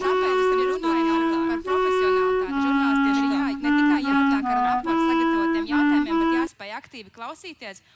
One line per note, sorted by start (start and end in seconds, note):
0.00 0.79 F#4
0.79 1.61 E4
1.64 2.46 F#4
2.46 3.59 C#4
3.60 4.01 D4
4.01 4.41 C#4
4.41 4.82 B3
4.83 5.65 E4
5.67 6.06 D4
6.06 6.47 E4